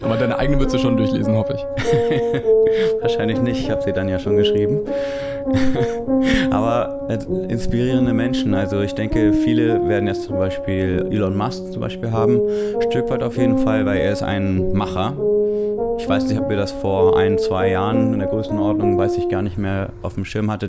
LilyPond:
\new Staff \with { instrumentName = "tuba" } { \time 4/4 \tempo 4 = 99 cis'4 c'4 cis'4 ais4 | a4 ais8 c'8 cis'4 gis4 | cis'4 c'8 ais8 c'4 cis'4 | fis4 c'4 cis'4 dis'4 |
f'4 cis'4 fis2 | gis4 ais4 c'4 cis'4 | fis4 gis4 ais8 c'8 cis'4 | a4 ais8 c'8 cis'8 dis'8 f'4 | }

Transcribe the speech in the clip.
Aber deine eigene würdest du schon durchlesen, hoffe ich. Wahrscheinlich nicht, ich habe sie dann ja schon geschrieben. Aber äh, inspirierende Menschen, also ich denke, viele werden jetzt zum Beispiel Elon Musk zum Beispiel haben, Stück weit auf jeden Fall, weil er ist ein Macher. Ich weiß nicht, ob wir das vor ein, zwei Jahren in der Größenordnung, weiß ich gar nicht mehr, auf dem Schirm hatte.